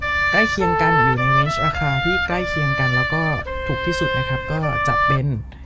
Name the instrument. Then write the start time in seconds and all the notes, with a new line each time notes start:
oboe
0.01 D5
0.59 A4
1.16 D5
1.45 E5
1.73 F5
2.29 D5
3.45 C5
4.62 D5